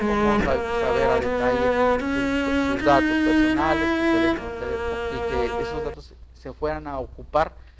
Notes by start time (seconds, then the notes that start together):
0.00 G#3
0.45 A#3
1.22 B3
2.00 C#4
2.80 D#4
3.57 E4
4.37 A#3